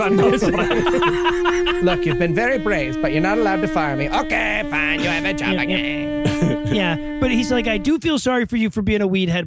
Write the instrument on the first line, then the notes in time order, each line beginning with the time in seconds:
viola
0.00 G4
0.42 F4
2.49 D#4
4.60 D4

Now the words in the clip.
I'm not so brave. Look, you've been very brave, but you're not allowed to fire me. Okay, fine. You have a job Yeah, again. yeah, but he's like, I do feel sorry for you for being a weed head,